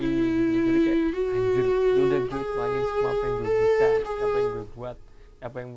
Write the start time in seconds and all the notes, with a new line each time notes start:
0.00 E4
1.12 F#4
2.30 G#4
3.45 A4
4.04 G#4